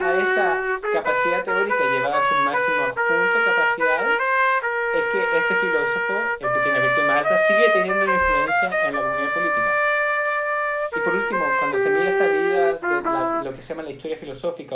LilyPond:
\new Staff \with { instrumentName = "trumpet" } { \time 4/4 \tempo 4 = 143 fis'2 gis'8 b'4 ais'8 | b'4 cis''4 b'4 ais'4~ | ais'4 b'8 ais'8 c''4 ais'4~ | ais'2.~ ais'16 d''8.~ |
d''4~ d''16 dis''4. d''8 c''8.~ | c''16 f''8 dis''8 d''2~ d''8.~ | d''2 ais'4 c''4 | g'2~ g'8 f'8 e'4 | }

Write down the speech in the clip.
a esa capacidad teórica llevada a sus máximos puntos, capacidades, es que este filósofo, el que tiene la virtud más alta, sigue teniendo una influencia en la comunidad política. Y por último, cuando se mira esta vida de lo que se llama la historia filosófica